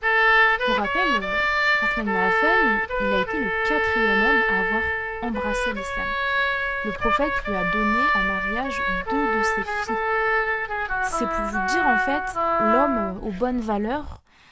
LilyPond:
\new Staff \with { instrumentName = "oboe" } { \time 4/4 \tempo 4 = 146 a'4. b'8 cis''4 d''4~ | d''4 a'2 b'4 | a'1~ | a'4 b'4 cis''2~ |
cis''4 d''8 cis''8 d''2~ | d''4 cis''4 a'4. gis'8 | a'2 gis'8 fis'8 e'4 | fis'2 e'2 | }